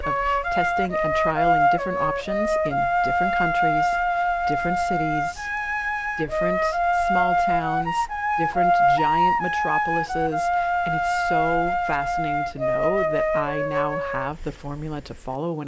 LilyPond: \new Staff \with { instrumentName = "flute" } { \time 4/4 \tempo 4 = 134 cis''4 f''4 dis''4 f''4 | cis''4 dis''4 f''2~ | f''1 | gis''2 dis''4 f''4~ |
f''4 fis''8 ais''8 gis''4 f''4 | ais''4 gis''4. fis''8 f''4~ | f''1 | dis''2 cis''2 | }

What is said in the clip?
of testing and trialing different options in different countries, different cities, different small towns, different giant metropolises. And it's so fascinating to know that I now have the formula to follow when